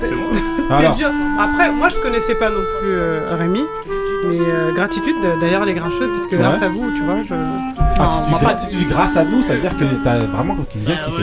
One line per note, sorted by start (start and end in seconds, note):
0.00 0.95 E4
0.99 1.91 D4
1.91 3.84 A4
3.87 4.35 G4
4.35 4.84 F4
4.85 5.81 E4
5.81 6.29 F4
6.29 6.77 D#4
6.77 7.26 D4
7.26 7.75 C4
7.75 8.71 A#3
8.71 9.67 D4
9.68 10.65 C#4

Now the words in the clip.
C'est bon. T'es dur. Après, moi je connaissais pas non plus euh, Rémi, mais euh, gratitude d'ailleurs les grincheuses, puisque Ouais. grâce à vous, tu vois, je. ah, Non, si, tu moi, dis, pas- si tu dis grâce à nous, ça veut dire que t'as vraiment qui vient Ah kiffer.